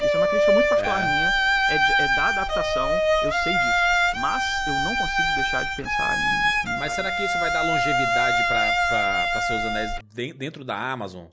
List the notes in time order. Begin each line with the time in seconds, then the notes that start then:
0.00 D5
0.83 G5
2.48 D#5
3.31 F5
4.14 G5
5.84 G#5
6.66 F5